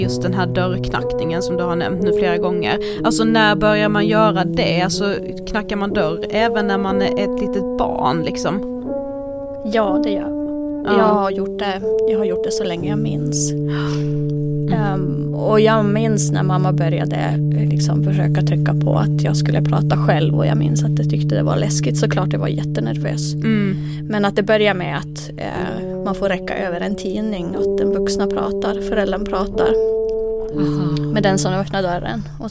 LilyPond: \new Staff \with { instrumentName = "tuba" } { \time 4/4 \tempo 4 = 61 b,4 b4 gis4 dis4 | e4 fis4 gis8 ais8 b4~ | b4 cis'4 d'4 g4 | a4 d2.~ |
d1~ | d1~ | d2 fis2 | g2 a4 d4 | }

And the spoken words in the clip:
just den här dörrknackningen som du har nämnt nu flera gånger. Alltså när börjar man göra det? Alltså knackar man dörr även när man är ett litet barn liksom? Ja, det gör Ja. jag. Har gjort det, jag har gjort det så länge jag minns. Ehm, och jag minns när mamma började eh, liksom försöka trycka på att jag skulle prata själv och jag minns att jag tyckte det var läskigt. Såklart jag var jättenervös. Mm. Men att det börjar med att eh, man får räcka över en tidning och att den vuxna pratar, föräldern pratar Aha. med den som öppnar dörren. Och